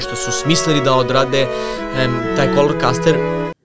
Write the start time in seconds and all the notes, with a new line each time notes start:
0.00 A#3 F#4 C#5 F#5
0.43 E5
0.91 B3 B4 D#5
1.32 A3
1.76 G#3 E4 E5
2.21 F#3 A4
2.64 E3 G#4 B4
3.07 D4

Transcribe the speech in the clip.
što su smislili da odrade. Um, taj color caster